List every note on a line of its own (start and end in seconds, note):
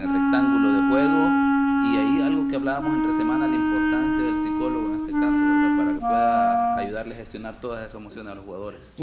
0.00 2.77 C#4
2.78 5.09 D#4
5.09 5.98 D4
5.98 6.90 A#3